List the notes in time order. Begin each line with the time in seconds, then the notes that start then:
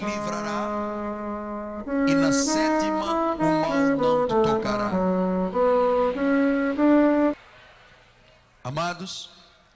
0.00 G#3
1.85 C#4
2.45 D#4
3.05 E4
3.38 D#4
3.68 C#4
3.97 B3
4.28 A3
4.63 G#3
4.90 F#3
5.51 B3
6.14 C#4
6.75 D4